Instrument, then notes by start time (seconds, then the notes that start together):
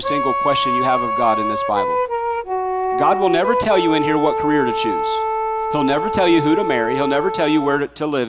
saxophone
0.02 C#5
1.73 B4
2.07 A#4
2.43 F#4
3.40 B4
3.67 A4